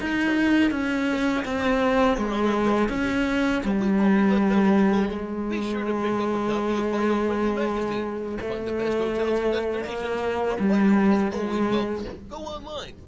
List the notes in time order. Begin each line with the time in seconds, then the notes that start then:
0.00 D#4
0.71 C#4
1.44 C4
2.17 G#3
2.88 C#4
3.63 G3
5.08 G#3
8.40 A3
9.84 A#3
10.59 G3
11.31 G#3